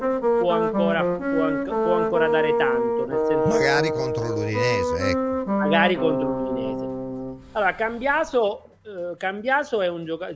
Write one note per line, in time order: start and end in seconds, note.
0.00 0.21 C4
0.21 0.44 A#3
0.48 0.72 A3
0.72 0.96 G3
0.97 1.18 F3
1.18 1.66 C#4
1.69 2.11 A3
2.11 3.06 A#3
3.10 4.52 D#3
4.52 4.98 B3
4.98 5.45 C4
5.45 5.93 G3
5.94 7.37 C3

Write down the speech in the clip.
può ancora, può, anca, può ancora dare tanto. Nel senso magari contro l'Udinese, ecco. Magari contro l'Udinese. Allora, Cambiaso, eh, Cambiaso è un giocatore.